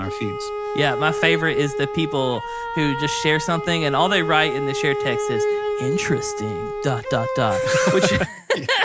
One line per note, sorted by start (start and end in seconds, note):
0.03 2.35 G#4
2.35 3.50 A#4
3.50 7.03 G#4
7.03 8.21 C5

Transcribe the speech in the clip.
our feeds. Yeah, my favorite is the people who just share something and all they write in the share text is interesting, dot, dot, dot, which